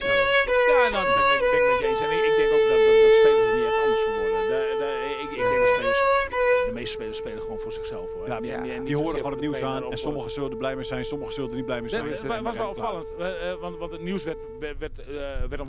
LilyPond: \new Staff \with { instrumentName = "violin" } { \time 4/4 \tempo 4 = 131 cis''4 b'4 cis''4 b'4 | a'1~ | a'2.~ a'8. b'16~ | b'8. cis''4 b'4 a'4~ a'16~ |
a'1~ | a'1~ | a'1~ | a'1 | }